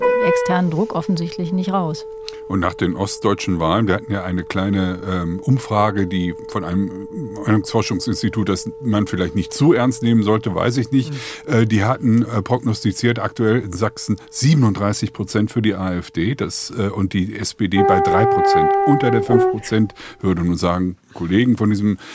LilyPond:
\new Staff \with { instrumentName = "horn" } { \time 4/4 \tempo 4 = 98 b'4 a'2.~ | a'1~ | a'1~ | a'1~ |
a'1~ | a'1~ | a'1~ | a'4 g'2~ g'8 fis'8 | }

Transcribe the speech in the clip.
äh, externen Druck offensichtlich nicht raus. Und nach den ostdeutschen Wahlen, wir hatten ja eine kleine ähm, Umfrage, die von einem Meinungsforschungsinstitut, das man vielleicht nicht zu ernst nehmen sollte, weiß ich nicht, mhm. äh, die hatten äh, prognostiziert aktuell in Sachsen 37 Prozent für die AfD das, äh, und die SPD bei drei Prozent. Unter der 5 Prozent Hürde nun sagen Kollegen von diesem,